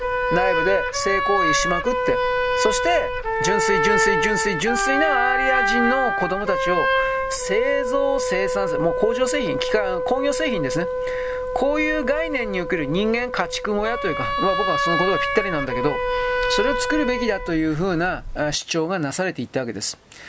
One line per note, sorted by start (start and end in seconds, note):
0.00 0.92 B4
0.92 1.84 C#5
1.84 3.23 B4
3.23 4.62 A4
4.65 6.45 G4
6.45 7.38 C5
7.38 13.83 B4
13.83 15.67 C#5
15.68 17.52 B4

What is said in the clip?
内部で性行為しまくって、そして純粋、純粋、純粋、純粋なアーリア人の子供たちを製造、生産する、もう工場製品、機械、工業製品ですね。こういう概念における人間家畜小屋というか、まあ僕はその言葉ぴったりなんだけど、それを作るべきだというふうな主張がなされていったわけです。